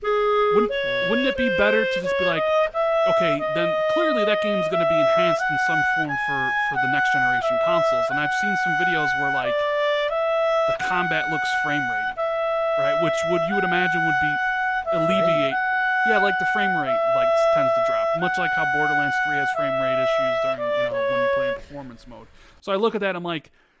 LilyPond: \new Staff \with { instrumentName = "clarinet" } { \time 4/4 \tempo 4 = 89 gis'4 cis''4 c''4 cis''8 dis''8 | e''4 dis''2 e''4 | fis''4 gis''4 fis''4 e''4 | fis''2 d''4 e''4 |
fis''2 e''2 | fis''2 e''4 fis''4~ | fis''4 e''2 fis''4~ | fis''4 e''4. d''8 cis''4 | }